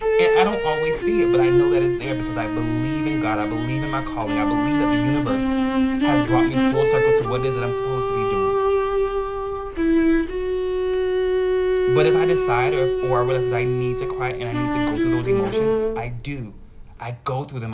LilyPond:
\new Staff \with { instrumentName = "viola" } { \time 4/4 \tempo 4 = 120 a'4 ais'4 f'2 | dis'1~ | dis'8 d'2 c'4. | d'8 e'8 c'8 a'4 g'4.~ |
g'2.~ g'8 e'8~ | e'8 fis'2.~ fis'8~ | fis'1~ | fis'4 d'4 e'8 g8 a4 | }